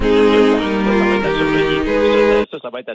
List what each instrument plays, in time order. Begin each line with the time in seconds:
0.00 cello G#3, viola C4, violin D#4 G#4
0.58 cello G3, viola A#3, violin A#4
0.89 violin F4
1.22 cello D#3, viola D#4, violin G4
1.85 cello G#3, violin G#4 B4